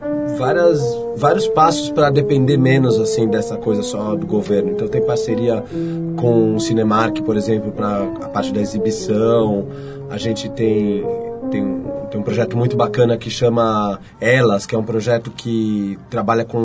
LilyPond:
\new Staff \with { instrumentName = "tuba" } { \time 4/4 \tempo 4 = 147 d'4 g8 a8 ais4 a4 | d'4 gis4 e4 a4 | ais4 b4 e8 fis8 gis4 | a4 b4 e2 |
e'4 dis'4 cis'4 b8 e'8 | cis'8 c'8 cis'8 a8 fis8 gis8 cis4~ | cis4 cis'4 gis4 ais4 | c'4 cis'4 fis4 gis4 | }